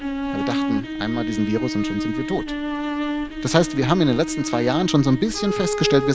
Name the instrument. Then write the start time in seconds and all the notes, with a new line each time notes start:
viola
0.00 C#4
0.83 D#4
2.46 D4
3.30 D#4
5.34 G#4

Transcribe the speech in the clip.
Aber wir dachten einmal diesen Virus und schon sind wir tot. Das heißt, wir haben in den letzten zwei Jahren schon so ein bisschen festgestellt, wir